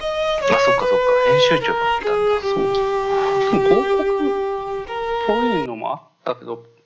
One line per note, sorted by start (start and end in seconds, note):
0.00 0.41 D#5
0.41 0.80 C#5
0.80 1.60 B4
1.60 2.00 A#4
2.03 2.43 G#4
2.43 4.86 G4
4.87 5.66 A#4